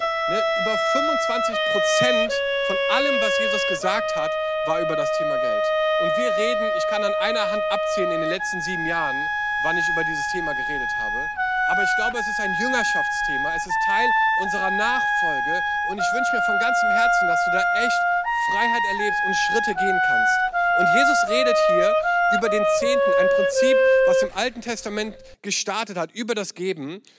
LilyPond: \new Staff \with { instrumentName = "clarinet" } { \time 4/4 \tempo 4 = 79 e''2 dis''4 cis''4~ | cis''4 dis''2.~ | dis''2. gis''4~ | gis''2. fis''4 |
gis''2 a''4 gis''4~ | gis''4 f''2. | ais''4 gis''4 fis''4 f''4 | dis''4 f''8 dis''8 cis''4 c''4 | }